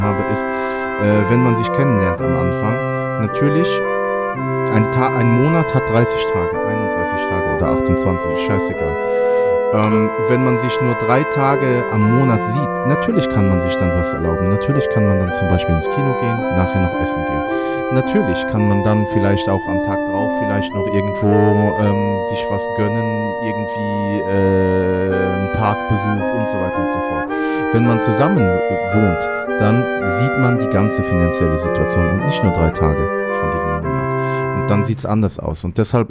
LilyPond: <<
  \new Staff \with { instrumentName = "trumpet" } { \time 4/4 \tempo 4 = 55 c''4. d''8 e''4 d''4 | c''2 d''4 e''4~ | e''4 c''2~ c''8 d''8 | e''4 d''4 g''2~ |
g''4 a''2 b''8 a''8 | ais''2. g''4 | gis''4 g''4 f''4 g''8 f''8 | dis''4 d''8 dis''16 f''16 d''4 c''4 | }
  \new Staff \with { instrumentName = "horn" } { \time 4/4 g'4 a'8 b'8 c''4 b'4 | g'4 a'4. g'4 a'8 | b'4 a'2~ a'8 b'8 | c''4 b'8 c''8 d''8 b'8 c''4~ |
c''2 d''4 dis''4 | d''1 | c''4 ais'8 c''8 d''2~ | d''8 c''4 b'16 a'16 b'4 g'4 | }
  \new Staff \with { instrumentName = "trombone" } { \time 4/4 e'4 f'4 g'4. f'8 | e'2 d'4 c'4 | b4 e'2 f'4 | g'2~ g'8 f'8 e'8 f'8 |
g'8 e'8 f'2.~ | f'2. g'8 f'8 | dis'8 f'8 g'8 a'8 ais'8 gis'8 g'4~ | g'4 gis'8 d'8 g'8 f'8 e'4 | }
  \new Staff \with { instrumentName = "tuba" } { \time 4/4 c'4 f4 c4 g4 | c4 a4 b4 c'4 | gis4 a4. g8 f4 | c'4 g8 a8 b8 g8 c'8 d'8 |
e'8 c'8 f'8 e'8 d'8 c'8 g8 a8 | ais2. b4 | c'8 d'8 dis'4 ais4 b4 | c'4 f4 g4 c4 | }
>>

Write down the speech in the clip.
habe, ist, äh, wenn man sich kennenlernt am Anfang, natürlich ein, Ta ein Monat hat 30 Tage, 31 Tage oder 28, scheißegal. Ähm, ja. Wenn man sich nur drei Tage am Monat sieht, natürlich kann man sich dann was erlauben. Natürlich kann man dann zum Beispiel ins Kino gehen, nachher noch essen gehen. Natürlich kann man dann vielleicht auch am Tag drauf vielleicht noch irgendwo ähm, sich was gönnen, irgendwie äh, einen Parkbesuch und so weiter und so fort. Wenn man zusammen wohnt, dann sieht man die ganze finanzielle Situation und nicht nur drei Tage von diesem Monat. Und dann sieht's anders aus. Und deshalb